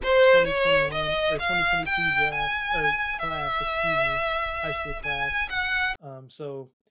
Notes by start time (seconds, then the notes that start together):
0.03 C5
0.45 C#5
0.91 D#5
1.39 F5
1.85 G5
2.31 G#5
3.19 E5
5.03 G#5
5.49 F#5